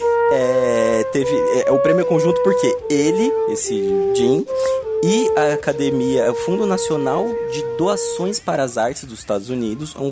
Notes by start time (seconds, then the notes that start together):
0.00 A#4
0.38 C5
1.20 B4
1.60 C#5
1.99 B4
2.81 A4
3.64 G4
4.46 C5
4.82 A4
5.64 A#4